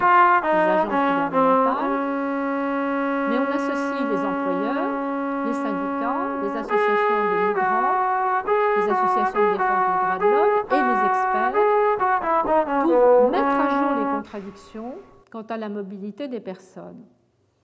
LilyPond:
\new Staff \with { instrumentName = "trombone" } { \time 4/4 \tempo 4 = 135 f'4 dis'4 cis'4 c'4 | cis'1~ | cis'1~ | cis'2. gis'4~ |
gis'4 fis'2 gis'4 | fis'4 gis'8 fis'4. gis'4 | fis'2 gis'4 fis'8 e'8 | dis'8 cis'8 b4 cis'2 | }